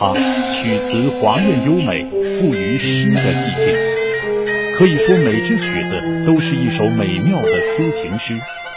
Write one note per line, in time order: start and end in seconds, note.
0.01 0.68 C4
0.68 1.38 B3
1.41 2.10 C4
2.10 2.81 G3
2.81 3.52 C3
3.55 4.21 A3
4.21 4.92 G#3
4.95 5.30 A3
5.32 5.99 F3
5.99 7.39 E3
7.39 8.10 A3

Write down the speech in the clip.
它曲词华艳优美，富于诗的意境。可以说，每支曲子都是一首美妙的抒情诗。